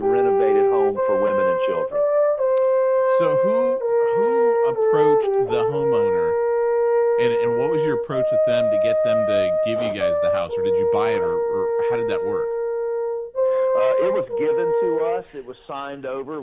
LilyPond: \new Staff \with { instrumentName = "horn" } { \time 4/4 \tempo 4 = 126 g'2 c''2 | d''4 c''2. | ais'2 a'4 g'8 a'8 | ais'1~ |
ais'4 dis''2.~ | dis''4 d''4 ais'2~ | ais'1 | c''2 ais'2 | }